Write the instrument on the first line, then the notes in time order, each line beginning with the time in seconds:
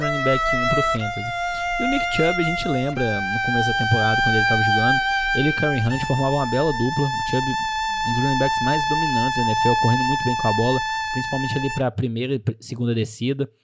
violin
0.00 E5
0.99 F5
2.96 G5
5.89 A5